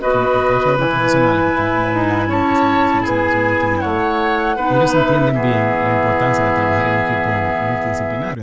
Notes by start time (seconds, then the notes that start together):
0.00 B3 F#4 B4 D#5
0.77 E3 E4 G#5
1.54 E4
1.94 D#4
2.27 C#4 C#5 A5
3.02 B3 G#4 G#5
3.79 A3 C#5 F#5
4.56 B3 D#4 B4
4.94 E5
5.33 E3 B3 G#4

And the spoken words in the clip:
como están alrededor de profesionales que están como en el área, que son, son personas que son muy estudiadas, ellos entienden bien la importancia de trabajar en un equipo multidisciplinario.